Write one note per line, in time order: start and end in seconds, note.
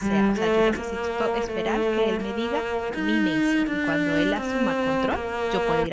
0.01 0.36 G3
0.36 0.73 A3
0.75 1.48 A#3
1.48 2.20 A3
2.20 2.93 A#3
2.94 3.67 D#4
3.67 4.37 D4
4.37 5.10 C4
5.14 5.87 A#3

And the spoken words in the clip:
sea. O sea, yo necesito esperar que él me diga mi Mason. Y cuando él asuma control, yo puedo ir